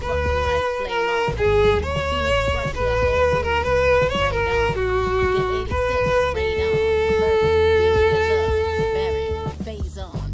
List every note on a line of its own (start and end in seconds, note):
0.01 0.87 B4
0.87 1.33 A#4
1.37 1.82 G#4
1.82 2.73 C#5
2.74 3.42 B4
3.42 3.63 A#4
3.63 4.09 B4
4.09 4.31 C#5
4.31 4.75 A#4
4.75 5.66 F#4
5.70 6.34 B4
6.34 9.52 A4